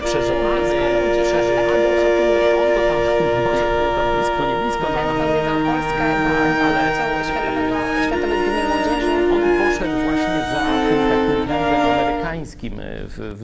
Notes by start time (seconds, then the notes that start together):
0.00 A#3 F4 A#4 D5
4.79 D#3 D#4 D#5
5.64 G5
7.30 D#4
7.72 G#5
8.12 D4 F4 A#5
8.55 D#4
9.00 F4
9.40 G#5
9.79 D#4 F#5
10.64 C4 A4
11.46 A#3 D4 A#4 F5